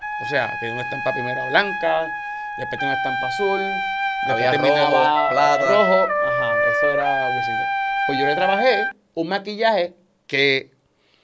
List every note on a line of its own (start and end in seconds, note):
0.00 2.78 G#5
2.78 5.13 G5
5.14 6.08 E5
6.08 7.02 D5
7.04 8.91 G5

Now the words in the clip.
o sea, tiene una estampa primero blanca, después tiene una estampa azul, después Había terminaba rojo, plata. rojo, ajá, eso era Wisin. Pues yo le trabajé un maquillaje que